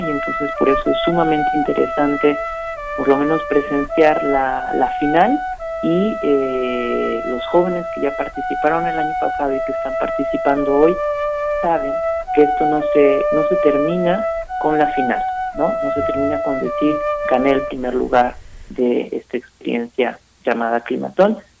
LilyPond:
\new Staff \with { instrumentName = "flute" } { \time 4/4 \tempo 4 = 108 e''4 d''8 e''8 fis''4 e''4~ | e''4 d''2 e''4 | fis''2 e''2~ | e''2. fis''4~ |
fis''4 e''2 d''4~ | d''4 e''4 fis''4 d''4~ | d''4 e''4 fis''2 | e''2 d''2 | }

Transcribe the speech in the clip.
Y entonces por eso es sumamente interesante por lo menos presenciar la, la final y eh, los jóvenes que ya participaron el año pasado y que están participando hoy, saben que esto no se, no se termina con la final, ¿no? No se termina con decir gané el primer lugar de esta experiencia llamada climatón,